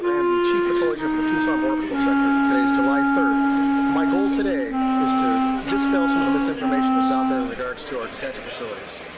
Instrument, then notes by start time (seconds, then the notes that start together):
clarinet
0.00 F4
0.95 D#4
1.88 C#4
4.68 C4
5.63 C#4
6.57 C4